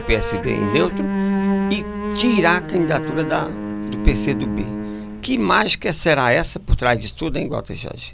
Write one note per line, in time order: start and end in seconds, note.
0.00 0.43 A#3
0.44 0.88 G#3
0.91 1.74 G3
1.74 2.60 G#3
2.60 3.47 D#3
3.50 5.24 G#2